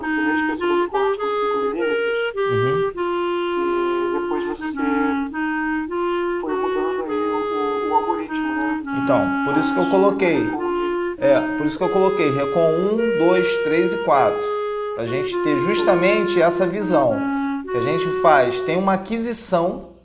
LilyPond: \new Staff \with { instrumentName = "clarinet" } { \time 4/4 \tempo 4 = 102 dis'4 f'8 g'8 gis'4 ais'4 | g'4 f'2~ f'8. dis'16 | cis'4 dis'4 f'4 fis'4 | gis'2 dis'4 cis'4~ |
cis'4. dis'8 f'4 dis'4 | gis'2 ais'2 | gis'4. fis'8 f'2~ | f'8 dis'8 cis'4 fis'2 | }